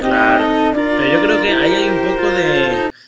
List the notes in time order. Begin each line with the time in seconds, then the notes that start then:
0.00 C4 D#4 G4 D#5
0.37 A4
0.72 D4 F4 A#4 D5
1.47 E4 G4 C5
2.17 F4
2.54 A4
2.73 D#4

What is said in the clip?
Claro, pero yo creo que ahí hay un poco de...